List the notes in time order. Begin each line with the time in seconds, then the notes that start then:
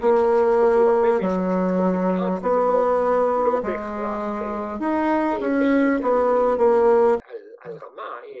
0.00 A#3
1.20 F#3
2.42 B3
3.63 G#3
4.79 D#4
5.39 C#4
6.02 B3
6.57 A#3